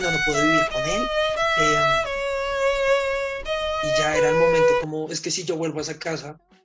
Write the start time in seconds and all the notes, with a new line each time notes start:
0.00 F#5
0.34 E5
0.70 D#5
1.36 E5
2.05 C#5
3.45 D#5
4.13 B4